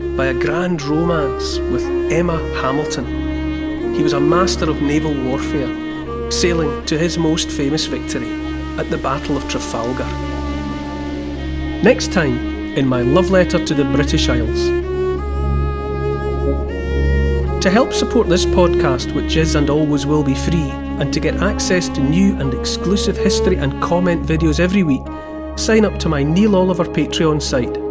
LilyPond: \new Staff \with { instrumentName = "viola" } { \time 4/4 \tempo 4 = 79 f'4 g'4 f'4 ais'4 | dis'4 f'4 dis'2 | ais4 dis'2. | d'2. dis'4~ |
dis'4 f'8 dis'8 cis'8 dis'8 f'8 fis'8 | gis'2 ais'4 gis'4 | f'4 dis'4 cis'2 | c'4. ais4 a8 cis'4 | }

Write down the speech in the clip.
by a grand romance with Emma Hamilton, he was a master of naval warfare, sailing to his most famous victory at the Battle of Trafalgar. Next time, in my love letter to the British Isles. To help support this podcast, which is and always will be free, and to get access to new and exclusive history and comment videos every week, sign up to my Neil Oliver Patreon site.